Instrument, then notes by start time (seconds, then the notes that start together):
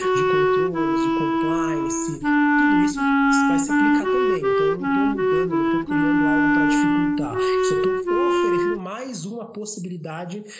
clarinet
0.00 F#4
0.71 E4
2.21 D4
2.93 C#4
3.66 D4
4.01 F#4
4.39 G4
4.79 C#4
5.15 F#4
5.47 E4
5.87 D4
7.30 F#4
8.03 F4